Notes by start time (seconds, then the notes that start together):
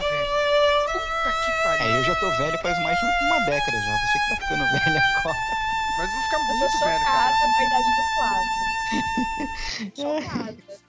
0.00 D5
0.86 E5
2.64 F5
3.51 G#5
4.40 G5
5.27 A5